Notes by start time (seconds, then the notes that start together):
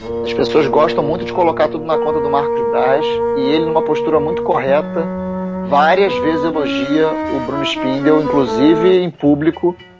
0.00 A#2
1.88 A#3
4.66 F#3
6.03 B3
6.51 C#4
7.02 D#4
7.50 E4
7.74 D#4
7.98 C#4
8.21 B3
8.44 A3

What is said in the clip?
As pessoas gostam muito de colocar tudo na conta do Marcos Braz e ele, numa postura muito correta, várias vezes elogia o Bruno Spindel, inclusive em público,